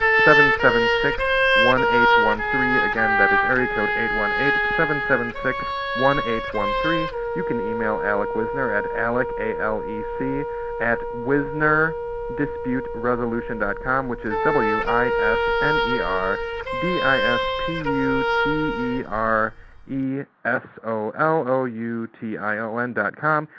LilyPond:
\new Staff \with { instrumentName = "oboe" } { \time 4/4 \tempo 4 = 101 a'4 ais'4 c''4 ais'4 | gis'4 g'4 gis'2~ | gis'4 cis''2 c''4 | ais'1~ |
ais'1~ | ais'1 | a'4 ais'2. | c''2 ais'2 | }